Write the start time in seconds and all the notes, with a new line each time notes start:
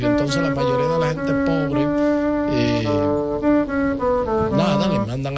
0.01 D4
0.27 C#4
0.56 B3
1.15 C#4
1.70 D4
2.83 D3
3.40 D4
3.66 C#4
3.98 B3
4.25 A3
4.49 G3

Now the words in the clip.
y entonces la mayoría de la gente pobre eh, nada le mandan